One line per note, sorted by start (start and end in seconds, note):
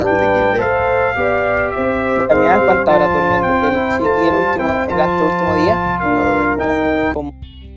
0.00 0.57 G3
0.00 0.57 D4
0.00 0.57 B4
0.00 0.60 G5
0.57 1.15 A3
0.57 1.14 A4
0.57 1.14 C5
0.57 1.71 F5
1.15 1.73 B3
1.15 2.29 G4
1.15 1.74 D5
1.71 2.28 C4
1.71 5.99 C5
1.71 2.28 E5
2.28 2.57 G#3
2.28 2.87 C4
2.28 2.87 F5
2.59 2.87 G3
2.87 3.45 F3
2.87 3.72 F4
2.87 3.42 A5
3.42 4.01 C4
3.42 3.99 G5
3.73 4.00 E4
4.00 4.30 A3
4.00 4.57 F4
4.00 4.58 A5
4.31 4.59 G3
4.58 4.87 C4
4.58 4.87 E4
4.58 4.87 G5
4.88 6.02 F3
4.88 6.58 F4
4.88 5.99 A5
5.99 6.56 D4
5.99 7.13 A#4
5.99 6.56 F5
6.56 7.13 D#4
6.56 7.14 D#4
6.56 7.14 G5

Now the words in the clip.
bastante XD. Damián, ¿cuántas horas durmió el, el chiqui el último, el anteúltimo día? No duerme ese weón. Como,